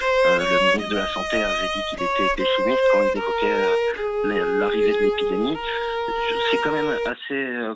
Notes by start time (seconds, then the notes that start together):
0.00 C5
0.38 C#5
0.78 D#5
1.97 C#5
2.38 C5
3.15 A#4
3.96 G#4
5.54 A#4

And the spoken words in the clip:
euh, le ministre de la Santé avait dit qu'il était pessimiste quand il évoquait l'arrivée de l'épidémie. C'est quand même assez